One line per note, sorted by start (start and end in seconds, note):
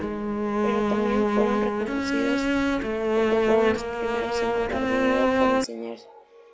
0.00 1.87 G#3
1.87 2.80 C#4
2.82 3.75 A3
3.75 4.69 A#3
4.72 5.64 C4